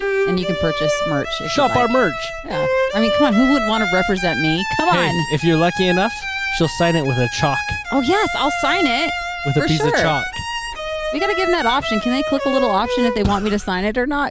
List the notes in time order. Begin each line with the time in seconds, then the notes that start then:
0.00 G4
0.42 D5
1.24 E5
2.51 C5
2.90 D5
3.32 E5
3.72 F5
4.16 G5
4.57 A5
4.96 A#5
5.38 G#5
6.21 G5
6.62 A#5
7.05 G#5
7.84 F5
9.93 F#5
10.32 A#5
10.75 D#5
11.18 E5
11.57 F#5
11.82 E5
12.01 D#5
12.38 C#5
12.84 B4